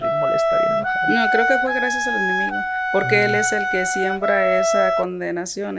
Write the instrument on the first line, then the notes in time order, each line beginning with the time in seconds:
clarinet
0.00 E5
0.83 F#5
1.66 G#5
2.50 F#5
4.20 E5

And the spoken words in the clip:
bien molesta, bien enojada. No, creo que fue gracias al enemigo, porque él es el que siembra esa condenación,